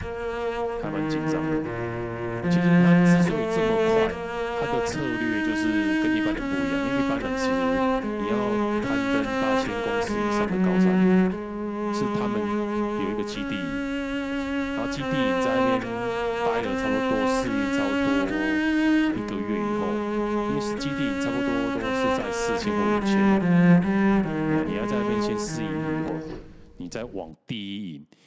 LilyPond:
\new Staff \with { instrumentName = "cello" } { \time 4/4 \tempo 4 = 73 ais4 dis4 ais,4 f4 | a4 ais4 dis'4.~ dis'16 cis'16~ | cis'8. c'4 gis4 cis'8 c'8 ais16~ | ais16 gis8 fis4 gis2~ gis16~ |
gis16 cis'2 c'4 ais8.~ | ais16 c'4 cis'4 dis'4 gis8.~ | gis4~ gis16 cis'4~ cis'16 c'8 ais8 gis8 | g8 f8 g8 dis8 gis4 dis4 | }